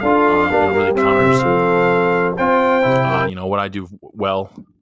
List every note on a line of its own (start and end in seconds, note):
0.00 0.49 D4
0.00 0.50 F4
0.00 0.48 A4
0.00 0.94 F5
0.49 0.72 A#3
0.49 0.71 D4
0.49 1.42 G4
0.71 0.94 G3
0.71 0.95 A#3
0.94 1.18 C4
0.94 2.36 C4
0.94 1.39 E5
1.18 1.42 C3
1.39 2.37 F3
1.39 2.36 A4
1.39 2.33 F5
2.37 2.84 C4
2.37 2.82 F4
2.37 3.07 C5
2.37 3.30 G5
2.82 3.30 C3
2.82 3.29 E4
3.09 3.30 A#4